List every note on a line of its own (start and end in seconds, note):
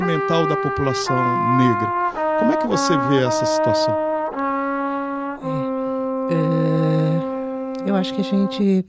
0.00 1.06 G4
1.06 2.14 F4
2.15 2.69 D#4
2.71 3.24 C#4
3.24 4.32 D#4
4.32 5.40 C#4
5.40 8.64 C4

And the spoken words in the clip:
mental da população negra. Como é que você vê essa situação? É, eu acho que a gente